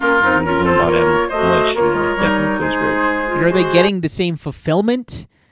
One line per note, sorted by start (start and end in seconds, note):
0.00 0.23 A#3
0.00 0.19 C#4
0.00 0.41 F4
0.00 0.64 A#4
0.22 0.43 C4
0.22 0.43 D#4
0.43 0.65 C#4
0.43 1.31 F4
0.43 0.64 A#4
0.64 0.85 C4
0.64 0.86 A4
0.64 0.86 C5
0.85 1.28 A#3
0.85 1.28 A#4
0.85 1.29 C#5
1.28 1.75 A3
1.28 1.76 F#4
1.28 1.71 C5
1.28 1.73 D#5
1.74 1.94 A#3
1.74 2.18 F4
1.74 2.60 A#4
1.74 2.60 C#5
1.94 2.15 G#3
2.16 2.60 G3
2.16 3.26 D#4
2.60 3.89 G#3
2.60 3.47 G#4
2.60 3.47 C5
3.26 3.48 F4
3.48 3.89 F#4
3.48 3.89 G#4
3.48 3.89 C5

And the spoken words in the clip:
you know, when you win by that much, you know, it definitely feels great. Are they getting the same fulfillment